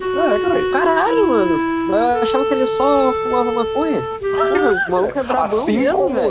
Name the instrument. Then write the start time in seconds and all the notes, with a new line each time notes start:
clarinet
0.00 F#4
1.05 E4
2.11 A4
4.21 G4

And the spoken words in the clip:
É, cara. Caralho, mano. Eu achava que ele só fumava maconha. Porra, o maluco é brabão Assim mesmo, como velho.